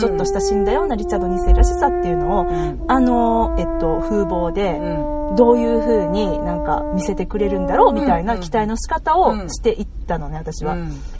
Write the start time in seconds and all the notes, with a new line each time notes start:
0.00 G4
0.94 F4
2.79 E4
4.62 D4
7.31 C#4